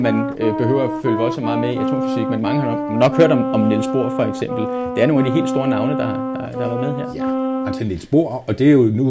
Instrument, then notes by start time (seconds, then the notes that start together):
saxophone
0.00 C#4
0.37 D#4
1.02 E4
1.39 D4
1.73 C4
2.40 D4
3.07 C4
4.45 B3
5.11 C4
6.51 B3
7.16 C4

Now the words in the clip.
man øh, behøver at følge voldsomt meget med i atomfysik, men mange har nok, nok hørt om, om Niels Bohr for eksempel. Det er nogle af de helt store navne, der, der, der har været med her. Ja, til Niels Bohr, og det er jo, nu